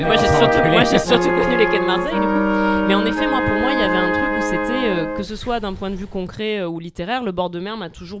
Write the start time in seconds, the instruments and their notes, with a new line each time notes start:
0.00 bassoon D#3, clarinet A#3, oboe G4, flute D#5
1.04 bassoon F3, clarinet F4, oboe G#4, flute C#5
2.07 bassoon G3, clarinet D#4, oboe A#4
3.14 bassoon G#3, oboe G#4, flute C5